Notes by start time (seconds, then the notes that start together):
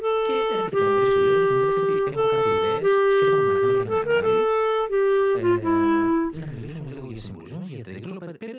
0.00 A4
0.72 G4
2.13 A4
2.81 G4
3.87 A4
4.05 A#4
4.22 A4
4.89 G4
5.40 F4
5.61 E4